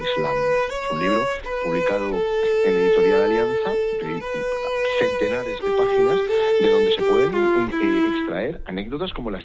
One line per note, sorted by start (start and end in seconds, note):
0.00 0.69 B4
0.69 1.39 C#5
1.44 2.11 B4
2.11 4.20 A4
4.20 5.59 B4
5.60 6.28 G4
6.28 6.98 A4
6.99 7.33 G4
7.33 7.67 F4
7.71 8.41 E4